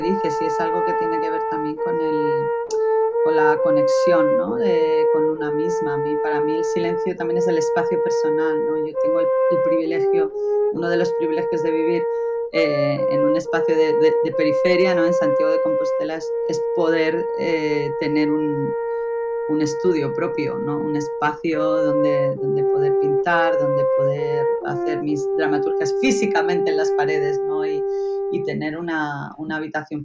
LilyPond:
\new Staff \with { instrumentName = "horn" } { \time 4/4 \tempo 4 = 67 a'2 ais'4 a'8 ais'8 | c''4 ais'4 a'2 | ais'2 c''4 g'8 gis'8 | ais'2 d''8 c''8 ais'4 |
c''2 ais'2~ | ais'1 | c''4 g'4 c''4 ais'8 f'8 | g'1 | }